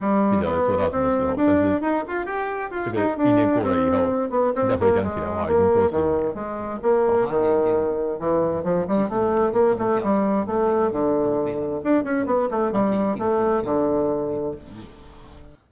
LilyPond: \new Staff \with { instrumentName = "bassoon" } { \time 4/4 \tempo 4 = 132 g4 b4 c'4 d'4 | dis'8 f'8 g'4 f'8 dis'8 d'4 | c'4. b8 c'8 ais8 gis4 | ais4 dis4 gis4 ais4 |
dis2 e4 f8 g8 | a4 ais8 a8 g4 a4 | d2 d'8 cis'8 b8 a8 | g4 a4 d2 | }